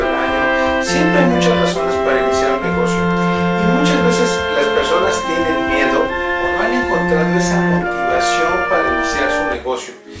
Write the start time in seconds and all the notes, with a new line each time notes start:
0.00 C4 E4 G4 C5
0.85 F3 F4 A4
1.29 B4 D5
1.72 G4 C5 E5
1.78 C4
2.60 F3 A4 F5
4.35 A3
5.22 C4 E4 G5
6.07 F4 A5
6.93 F3
7.81 A#3 D5 F5
8.69 E4 G5
9.14 D4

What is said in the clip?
del año, siempre hay muchas razones para iniciar un negocio. Y muchas veces las personas tienen miedo o no han encontrado esa motivación para iniciar su negocio.